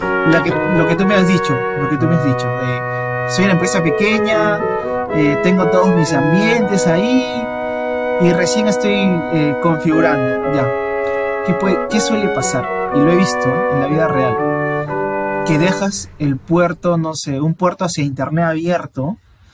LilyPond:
<<
  \new Staff \with { instrumentName = "trumpet" } { \time 4/4 \tempo 4 = 121 ais'4 b'4 cis''2 | dis''1~ | dis''2~ dis''16 e''4 fis''8 gis''16 | a''16 gis''4 fis''2~ fis''8.~ |
fis''1 | gis''4 e''2. | fis''4. e''8 d''2 | cis''4 d''4 b'2 | }
  \new Staff \with { instrumentName = "horn" } { \time 4/4 fis'4. gis'8 ais'2 | b'1~ | b'2.~ b'16 cis''8.~ | cis''16 b'2.~ b'8.~ |
b'1 | dis''4 cis''2.~ | cis''4 b'8 ais'8 b'2 | a'2 g'2 | }
  \new Staff \with { instrumentName = "trombone" } { \time 4/4 cis'4 dis'4 fis'2~ | fis'1~ | fis'16 gis'4 a'8 fis'8 e'4.~ e'16~ | e'4~ e'16 dis'2~ dis'8.~ |
dis'1 | gis'1 | cis'4 fis'2.~ | fis'2 d'2 | }
  \new Staff \with { instrumentName = "tuba" } { \time 4/4 fis4 dis8 e8 fis2 | b,2.~ b,16 b8 a16~ | a16 gis8 e8 fis8 b8 gis4 a8.~ | a16 e4 b2~ b8.~ |
b1 | c'4 cis'2~ cis'8 b8 | ais8 gis8 fis4 b2 | fis4 d4 g2 | }
>>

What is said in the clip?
La que, lo que tú me has dicho, lo que tú me has dicho, de soy una empresa pequeña, eh, tengo todos mis ambientes ahí y recién estoy eh, configurando, ya. ¿Qué, puede, ¿Qué suele pasar? Y lo he visto ¿eh? en la vida real. Que dejas el puerto, no sé, un puerto hacia internet abierto